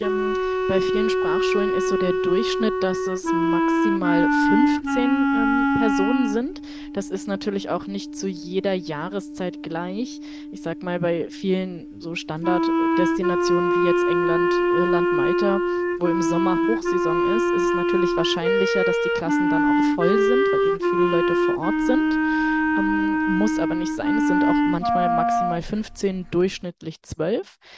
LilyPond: \new Staff \with { instrumentName = "clarinet" } { \time 4/4 \tempo 4 = 75 fis'1 | e'4 d'4 cis'2 | d'1~ | d'2.~ d'8 e'8~ |
e'8 f'2.~ f'8 | e'4 f'2 ais'4 | d'4 g'4 f'4 dis'4~ | dis'2 d'4 ais4 | }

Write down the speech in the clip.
Ähm, bei vielen Sprachschulen ist so der Durchschnitt, dass es maximal 15 ähm, Personen sind. Das ist natürlich auch nicht zu jeder Jahreszeit gleich. Ich sag mal, bei vielen so Standarddestinationen wie jetzt England, Irland, Malta, wo im Sommer Hochsaison ist, ist es natürlich wahrscheinlicher, dass die Klassen dann auch voll sind, weil eben viele Leute vor Ort sind. Ähm, muss aber nicht sein. Es sind auch manchmal maximal 15, durchschnittlich 12.